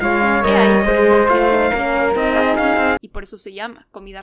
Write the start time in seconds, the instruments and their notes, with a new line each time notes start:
0.00 cello G#3, horn F4, flute C#5, trumpet F5
0.21 horn C#4
0.41 cello G3, horn A#4, trumpet D#5
0.84 cello G#3, horn G#4, flute C5
1.28 cello A3, horn F4, trumpet F5
1.49 horn D#4
1.70 cello A#3, horn C#4, flute A#4
2.13 cello C4, horn D#4, trumpet D#5
2.34 flute G#4
2.56 cello C#4, trumpet F5
2.76 cello C4